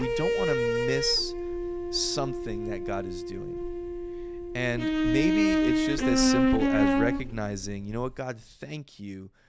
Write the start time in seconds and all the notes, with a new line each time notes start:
0.00 A#4
1.18 F4
4.78 D#4
5.99 C4
6.59 C#4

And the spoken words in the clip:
We don't want to miss something that God is doing. And maybe it's just as simple as recognizing, you know what, God, thank you